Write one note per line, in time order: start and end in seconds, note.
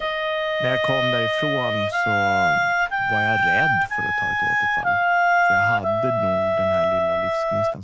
0.00 1.91 D#5
1.91 2.88 F5
2.89 3.86 G5
3.89 4.83 G#5
4.83 5.80 F5
5.82 7.74 E5